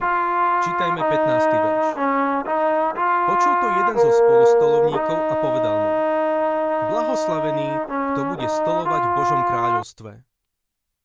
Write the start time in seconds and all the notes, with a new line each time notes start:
0.00 F4
0.98 D#4
1.96 C#4
2.46 D#4
2.95 F4
3.93 A#3
4.94 D#4
7.88 C#4
8.37 D#4
8.84 F4